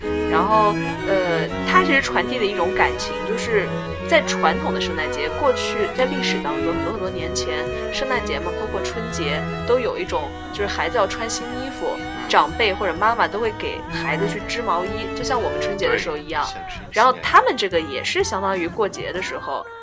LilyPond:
<<
  \new Staff \with { instrumentName = "violin" } { \time 4/4 \tempo 4 = 121 gis'4 gis''4 fis''4 e''4 | dis''2. cis''4~ | cis''2 dis''4 e''4 | fis''4 e''4 dis''2~ |
dis''2 e''2 | fis''1~ | fis''1 | gis''8 fis''8 e''2 d''4 | }
  \new Staff \with { instrumentName = "violin" } { \time 4/4 dis'4 e'4 fis'8 gis'8 ais'4 | fis'4 b'2. | ais'2 b'2 | ais'4 gis'8 ais'8 b'2~ |
b'1~ | b'1~ | b'1~ | b'2 a'2 | }
  \new Staff \with { instrumentName = "viola" } { \time 4/4 b4. cis'8 dis'4 cis'4 | b4 fis'4 gis'2 | fis'2. gis'4 | cis'8 dis'8 e'4 fis'2 |
gis'4 a'8 fis'8 gis'2 | dis'1~ | dis'1 | e'8 d'8 cis'2 fis'4 | }
  \new Staff \with { instrumentName = "cello" } { \time 4/4 gis8 fis8 e4 dis8 e8 fis4 | b,4 b8 ais8 gis8 fis8 e4 | fis2 b8 ais8 gis4 | fis4 cis4 b,4 b8 a8 |
gis4 b4 e2 | b1~ | b1 | e4 a2 d4 | }
>>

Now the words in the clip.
然后，呃，它其实传递的一种感情，就是在传统的圣诞节，过去在历史当中，很多很多年前，圣诞节嘛，包括春节，都有一种就是孩子要穿新衣服，长辈或者妈妈都会给孩子去织毛衣，就像我们春节的时候一样。然后他们这个也是相当于过节的时候。